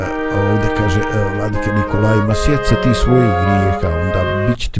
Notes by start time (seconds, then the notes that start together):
0.00 D#3 D#4 G4 A#4
1.51 G#3 G#4 C5
1.86 A#4 C#5
2.25 G#4 C5 D#5
2.66 F#3
3.04 F3 C#5 F5
3.42 G3
3.80 G#3 C5 D#5
4.16 F#4